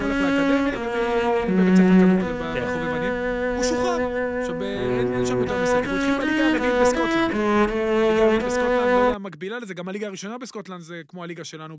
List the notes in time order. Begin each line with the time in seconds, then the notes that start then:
0.00 C#4
0.74 A#3
1.47 F#3
2.21 B3
4.76 B2
5.47 B3
5.85 C#4
6.21 D#4
6.58 B3
6.94 E4
7.32 G#3
7.69 A3
8.40 B3